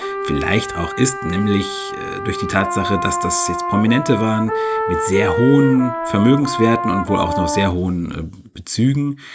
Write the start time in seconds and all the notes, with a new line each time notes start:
0.00 G4
2.56 F4
3.87 E4
4.47 A4
5.12 A#4
5.78 E4
6.43 F4
7.06 D4